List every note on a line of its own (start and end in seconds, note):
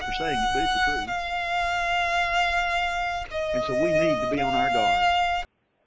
0.00 1.07 F#5
1.07 3.25 F5
3.30 4.36 D#5
4.36 5.45 F5